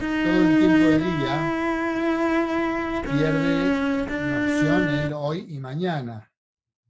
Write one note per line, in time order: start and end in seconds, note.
0.00 0.99 D#4
0.99 3.02 E4
3.06 4.07 C#4
4.08 5.09 D4